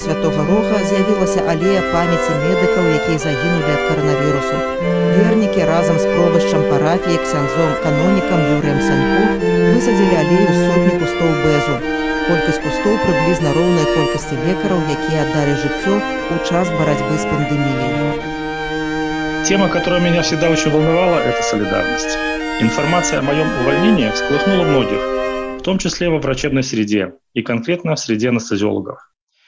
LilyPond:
<<
  \new Staff \with { instrumentName = "violin" } { \time 4/4 \tempo 4 = 75 d''2 e''4 f''4 | g''8 f''8 e''4 d''2~ | d''8. e''4 f''4 g''4 a''16~ | a''4.~ a''16 f''4 g''4 a''16~ |
a''8. ais''4 g''2~ g''16~ | g''8. f''2 g''4~ g''16~ | g''2 f''4 g''8 gis''8 | ais''4 gis''4 g''8. f''16 dis''4 | }
  \new Staff \with { instrumentName = "violin" } { \time 4/4 b'2 c''2 | d''4 c''4.~ c''16 b'4~ b'16~ | b'8. c''2 ais'4 a'16~ | a'16 ais'8 c''4 d''4 ais'4 c''16~ |
c''8. d''4 ais'2 c''16~ | c''4.~ c''16 ais'2~ ais'16~ | ais'4 dis''4 d''4 dis''4 | f''4 dis''4 d''4 c''4 | }
  \new Staff \with { instrumentName = "viola" } { \time 4/4 g'2. a'4 | g'2 a'8. g'4~ g'16~ | g'4.~ g'16 c'8 d'8 e'4 f'16~ | f'2~ f'8. dis'4~ dis'16~ |
dis'8. f'4 dis'2~ dis'16~ | dis'4.~ dis'16 d'4 dis'4~ dis'16~ | dis'4 ais'2.~ | ais'4 dis'8 f'8 g'2 | }
  \new Staff \with { instrumentName = "cello" } { \time 4/4 g2 c'8 b8 a4 | b4 c'4 f8. g4~ g16~ | g8. c'8 ais8 a4 g4 f16~ | f16 g8 f4 ais4 dis'8 d'8 c'16~ |
c'8. ais4 dis4 dis'8 d'8 c'16~ | c'16 ais8 gis4 ais4 dis4~ dis16~ | dis8. dis'4~ dis'16 ais4 dis'4~ | dis'8 d'8 c'4 b4 c'4 | }
>>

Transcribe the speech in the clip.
святого рога з'явілася алея памяці медыкаў, якія загінулі ад каранавірусу. Вернікі разам з пробышчам парафіі ксяндзом канонікам Юрэм Санько высадзілі алею сотні кустоў бэзу. Колькасць кустоў прыблізна роўная колькасці лекараў, якія аддалі жыццё ў час барацьбы з пандэміяй. Тема, которая меня всегда очень волновала, это солидарность. Информация о моем увольнении всколыхнула многих, в том числе во врачебной среде и конкретно в среде анестезиологов.